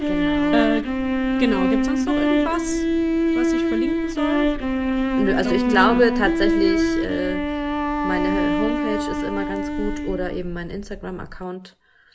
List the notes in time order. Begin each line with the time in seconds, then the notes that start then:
0.00 D4
0.84 C4
2.06 D4
2.51 E4
4.16 D4
4.60 C4
5.43 B3
6.24 E4
7.08 D4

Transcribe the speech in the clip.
Genau. Äh, genau. Gibt's sonst noch irgendwas, was ich verlinken soll? Nö, also glaub ich nicht, glaube ne? tatsächlich, äh, meine Homepage ist immer ganz gut oder eben mein Instagram-Account.